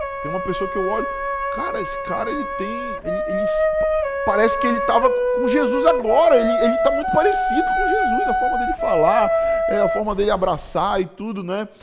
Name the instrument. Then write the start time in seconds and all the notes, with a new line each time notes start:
flute
0.00 C#5
3.03 D#5
4.03 C#5
5.01 B4
6.05 E5
7.01 F#5
8.77 E5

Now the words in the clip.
Tem uma pessoa que eu olho, cara, esse cara ele tem, ele, ele parece que ele estava com Jesus agora, ele está muito parecido com Jesus, a forma dele falar, é, a forma dele abraçar e tudo, né?